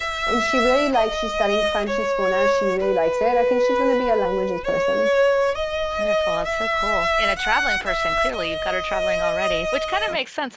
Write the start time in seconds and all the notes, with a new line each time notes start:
0.00 E5
0.94 D#5
1.86 C#5
2.80 B4
4.64 C#5
5.55 D#5
6.44 E5
7.36 F#5
7.85 E5
8.32 D#5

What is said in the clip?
And she really likes, she's studying French in school now. She really likes it. I think she's going to be a languages person. Wonderful. That's so cool. And a traveling person, clearly, you've got her traveling already, which kind of makes sense.